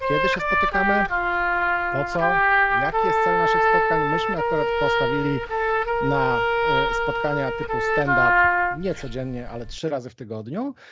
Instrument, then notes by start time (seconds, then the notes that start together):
oboe
0.00 C5
0.38 D5
0.72 G4
1.09 F4
2.19 G4
2.92 A4
4.37 A#4
5.49 A4
5.86 A#4
7.68 A4
8.06 F4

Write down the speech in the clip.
Kiedy się spotykamy, po co, jaki jest cel naszych spotkań. Myśmy akurat postawili na e, spotkania typu stand-up nie codziennie, ale trzy razy w tygodniu